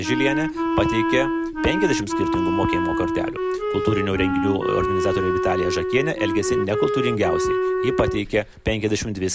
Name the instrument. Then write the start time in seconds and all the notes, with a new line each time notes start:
clarinet
0.00 D#4
0.53 E4
1.51 D#4
2.07 E4
3.33 F#4
3.57 G#4
4.10 C#4
4.58 F#4
6.14 E4
6.39 F#4
6.68 G#4
7.18 F#4